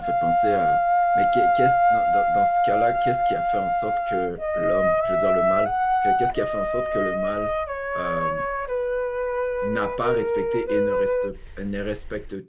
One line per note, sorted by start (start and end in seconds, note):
0.00 4.33 F5
4.38 5.01 D#5
5.01 5.65 E5
5.65 6.32 F#5
6.33 7.66 D#5
7.66 8.66 C#5
8.67 10.00 B4
10.01 10.66 A#4
10.66 11.33 B4